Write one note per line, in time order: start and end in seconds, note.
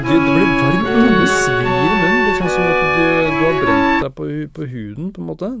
0.00 0.83 C#4
0.00 0.80 E4
0.00 0.83 G#5
0.06 2.44 C#5
0.82 1.25 A3
0.82 3.22 F#4
0.82 1.64 F#5
1.26 1.65 G#3
1.64 2.44 F#3
1.64 2.41 A5
2.41 3.24 B3
2.41 3.23 D5
2.41 3.61 G#5
3.23 3.62 E4
3.23 3.45 E4
3.23 4.03 C#5
3.45 3.63 F#4
3.62 4.02 C#4
3.62 4.03 E4
3.62 4.03 A5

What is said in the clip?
det, det blir varmt, da. Mhm. Det svir i munnen. Litt sånn som at du, du har brent deg på, på huden, på en måte.